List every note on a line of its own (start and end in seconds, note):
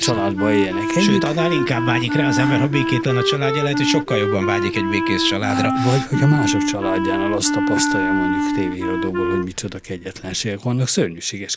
0.00 0.34 E4
0.34 0.67 D4
0.68 1.35 E4
1.35 1.69 F4
1.71 2.05 E4
2.05 2.69 D4
2.69 3.03 E4
3.05 3.39 G4
3.39 3.69 A4
3.69 4.03 D4
4.06 4.38 G4
4.38 4.72 F4
4.72 5.39 E4
5.39 6.06 C4
6.09 6.77 D4
6.78 7.41 E4
7.41 8.75 D4
8.78 9.10 E4
9.10 9.44 F4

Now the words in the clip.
családba éljenek. Együtt. Sőt, annál inkább vágyik rá az ember, ha békétlen a családja, lehet, hogy sokkal jobban vágyik egy békés családra. Hát, vagy hogy a mások családjánál azt tapasztalja mondjuk tévéhíradóból, hogy micsoda kegyetlenségek vannak, szörnyűséges